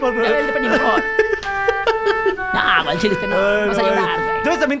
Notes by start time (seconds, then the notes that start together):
0.00 A4
1.43 G4
1.86 A4
2.36 F#4
2.83 B4
3.76 A4